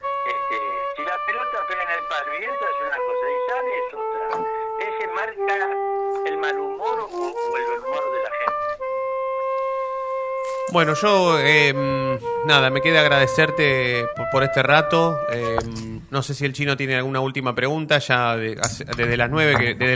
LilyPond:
\new Staff \with { instrumentName = "saxophone" } { \time 4/4 \tempo 4 = 123 cis''2 d''2~ | d''4 cis''4 b'2 | a'2. g'4~ | g'2 a'8 f'8 ais'4 |
c''4 d''4 c''2~ | c''2 d''4 ais'4 | c''4 ais'4 c''2~ | c''8 d''8 e''4 d''4. cis''8 | }